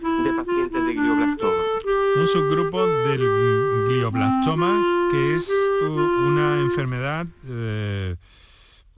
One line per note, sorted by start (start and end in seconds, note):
0.00 0.44 E4
0.44 0.67 F4
0.70 0.93 E4
0.93 1.37 D4
1.37 1.82 A4
1.83 2.73 G4
2.73 3.17 A4
3.17 4.07 G4
4.10 4.54 C4
4.54 5.45 F4
5.45 5.91 G4
5.93 6.84 F4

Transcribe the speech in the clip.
de pacientes de glioblastoma. Un subgrupo del glioblastoma que es una enfermedad eh,